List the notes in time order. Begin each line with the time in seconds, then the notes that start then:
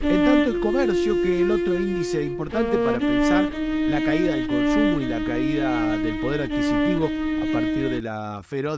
0.02 D4
0.48 F4
2.52 A#3
3.00 D4
3.52 D#4
4.48 D4
5.00 D#4
6.50 D4
7.02 D#4